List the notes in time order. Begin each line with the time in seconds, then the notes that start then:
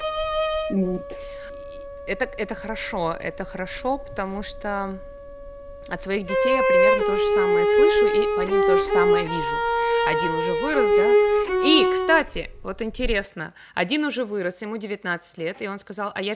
0.00 D#5
0.73 C#5
6.28 C5
6.99 G#4
8.48 G4
8.89 G#4
9.27 A#4
10.72 G#4
11.47 F#4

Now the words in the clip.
Вот. Это, это хорошо, это хорошо, потому что от своих детей я примерно то же самое слышу и по ним то же самое вижу. Один уже вырос, да. И, кстати, вот интересно, один уже вырос, ему 19 лет, и он сказал, а я